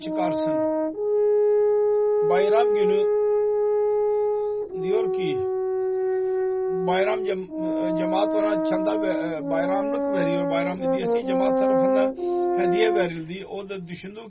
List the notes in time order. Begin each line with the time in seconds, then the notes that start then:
0.00 D#4
0.93 G#4
4.69 F#4
7.48 D#4
9.36 C#4
10.76 C4
10.99 A#3
11.20 C4
12.17 F4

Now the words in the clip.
çıkarsın. Bayram günü diyor ki bayram cem, cemaat ona çanda e, bayramlık veriyor. Bayram hediyesi cemaat tarafından hediye verildi. O da düşündü